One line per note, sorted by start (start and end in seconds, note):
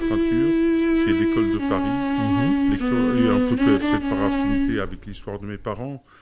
0.00 1.59 E4
1.59 2.79 C#4
2.80 3.57 B3
3.57 3.77 C#4
3.81 4.00 D4
4.00 4.80 C#4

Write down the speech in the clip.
peinture, qui est l'école de Paris. L'école- Et un peu peut- peut-être par affinité avec l'histoire de mes parents,